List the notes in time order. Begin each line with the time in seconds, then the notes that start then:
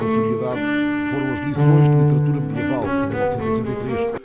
0.00 A3
0.52 D4
1.56 D3
2.55 D4
2.85 C#4
3.13 B3
3.40 A3
3.64 G#3
3.88 A#3